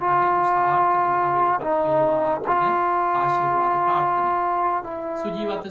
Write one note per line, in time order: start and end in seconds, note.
0.00 1.60 F4
1.60 2.40 D#4
2.47 4.83 F4
4.83 5.63 E4